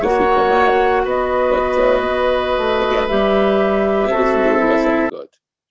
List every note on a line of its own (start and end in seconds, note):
0.00 1.04 A#3
0.00 3.08 F#4
0.00 1.02 C#5
0.00 1.05 F#5
1.04 2.57 B3
1.04 4.10 B4
1.04 3.08 D#5
2.57 3.08 A3
3.08 4.09 G3
3.08 4.10 G4
3.08 5.10 E5
4.09 5.10 C4
4.09 4.57 F#4
4.09 5.10 A4
4.57 5.08 E4